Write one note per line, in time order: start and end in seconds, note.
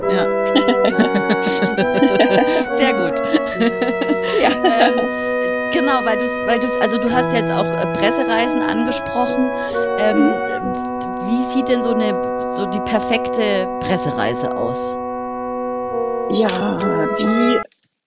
0.00 0.88 G3
0.00 0.67 E4
0.00 0.88 B4
0.00 0.90 E5
0.69 0.90 B3
0.88 1.76 F#3
0.88 1.77 C#4
0.88 1.76 A#4
0.88 1.77 F#5
1.77 2.67 B3
1.77 2.21 E4
1.77 2.65 B4
1.77 2.64 G5
2.21 2.65 D#4
2.64 3.53 A#3
2.64 3.55 C#4
2.64 3.54 C#5
2.64 3.08 F#5
3.12 4.42 E5
3.53 4.41 F#3
3.53 7.06 F#4
3.53 4.43 A#4
4.42 7.08 B3
4.42 8.84 B4
4.42 7.07 D#5
7.06 7.97 E3
7.06 9.71 E4
7.06 9.72 G#5
7.97 8.40 E4
8.40 8.85 D#4
8.85 9.26 C#4
8.85 10.61 C#5
9.26 9.70 B3
9.71 10.59 A#3
9.71 16.76 F#4
9.71 10.61 F#5
10.61 15.90 B3
10.61 17.63 B4
10.61 16.79 D#5
15.90 16.77 A#3
16.76 17.63 G#3
16.76 17.20 E4
16.76 17.63 E5
17.26 17.63 G#4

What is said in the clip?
Ja. Sehr gut. Ja. ähm, genau, weil du weil du also du hast jetzt auch äh, Pressereisen angesprochen. Ähm, mhm. Wie sieht denn so eine so die perfekte Pressereise aus? Ja, die